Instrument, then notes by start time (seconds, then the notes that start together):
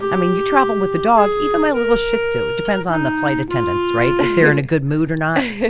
clarinet
0.00 G4
1.14 G#4
1.71 A#4
2.88 D#4
3.47 F4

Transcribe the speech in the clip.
I mean, you travel with the dog, even my little Shih Tzu. It depends on the flight attendants, right? If they're in a good mood or not.